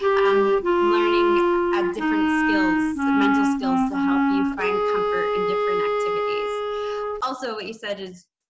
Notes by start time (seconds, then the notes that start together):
0.00 G4
0.62 F4
1.97 D#4
2.94 C#4
3.58 C4
3.89 C#4
4.57 G#4